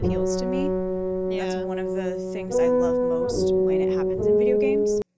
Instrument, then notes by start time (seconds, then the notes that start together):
tuba
0.02 F#3
2.50 B3
3.34 F#3
4.18 G#3